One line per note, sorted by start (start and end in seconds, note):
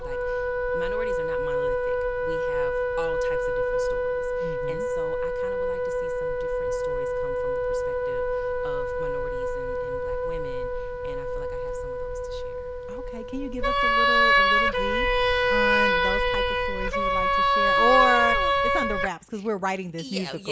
0.00 13.62 B4
13.62 14.71 C#5
14.73 16.91 B4
16.91 19.07 C#5